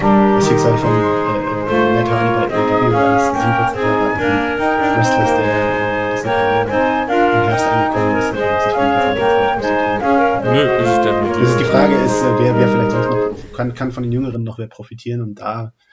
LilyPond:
<<
  \new Staff \with { instrumentName = "flute" } { \time 4/4 \tempo 4 = 144 ais'2 c''2~ | c''4 cis''4 dis''4 f''4 | g''4 gis''2 g''4~ | g''4 gis''2 g''4 |
gis''4 f''4 g''4 gis''4 | dis''4 f''4 g''4 gis''4 | f''4 dis''4 f''8 dis''8 cis''4 | dis''8 cis''8 c''4 ais'4 c''4 | }
  \new Staff \with { instrumentName = "clarinet" } { \time 4/4 g'2 gis'2 | c''4 ais'4 gis'2 | ais'4 gis'4 ais'2 | c''2. cis''4 |
c''4 ais'2 gis'8 ais'8 | c''4 cis''2 c''4 | gis'8 ais'8 c''2 ais'4~ | ais'4 gis'4 ais'4. gis'8 | }
  \new Staff \with { instrumentName = "saxophone" } { \time 4/4 d'4 dis'2. | f'2 dis'4 cis'4~ | cis'4 dis'4 ais4 dis'4~ | dis'2. ais'4 |
dis'4 f'4 dis'2 | gis'2 ais'4 dis'4 | cis'4 gis'8 fis'8 f'2 | dis'1 | }
  \new Staff \with { instrumentName = "double bass" } { \time 4/4 g4 dis4 gis2 | a4 ais4 c'4 cis'4 | ais4 c'4 d'4 dis'8 d'8 | c'8 ais8 gis2 ais4 |
c'4 d'4 dis'4 c'4 | gis4 cis'8 c'8 ais4 gis4 | cis'4 gis4 a4 ais8 gis8 | g4 gis4 g4 gis4 | }
>>